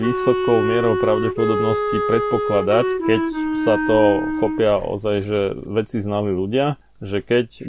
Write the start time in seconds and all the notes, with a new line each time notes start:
0.00 F#4
1.35 G#4
2.68 F#4
2.99 E4
3.31 D#4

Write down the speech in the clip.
vysokou mierou pravdepodobnosti predpokladať, keď sa to chopia ozaj, že veci znali ľudia, že keď